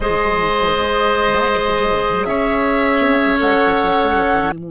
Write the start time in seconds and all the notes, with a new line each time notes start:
0.00 G#3 G#4 C5 D#5
2.25 C#4 C#5 E5
3.38 A4 F#5